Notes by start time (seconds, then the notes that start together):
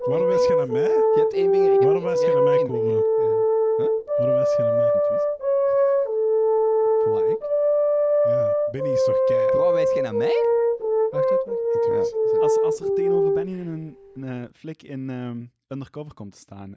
0.00 B4
0.69 A4
1.32 G4
2.01 B4
2.70 A4
4.07 D5
5.40 C#5
6.05 A4
7.40 D5
8.77 C5
10.11 A#4
10.80 A4
11.12 C5
11.48 A#4
12.12 A4
12.81 G4